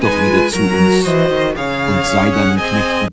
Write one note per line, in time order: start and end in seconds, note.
0.00 0.51 G#3
0.00 0.25 D#4
0.00 0.50 B4
0.00 0.52 G#5
0.25 0.51 F4
0.50 1.05 F#3
0.50 1.55 F#4
0.50 1.02 A#4
0.50 1.03 A#5
1.03 1.29 E3
1.03 1.54 C5
1.03 1.55 D#5
1.29 1.54 D#3
1.55 2.06 C#3
1.55 3.08 G#4
1.55 2.57 C#5
1.55 2.32 F5
2.06 2.57 C#4
2.32 2.57 F#5
2.57 3.08 C4
2.57 3.08 D#5
2.57 3.08 G#5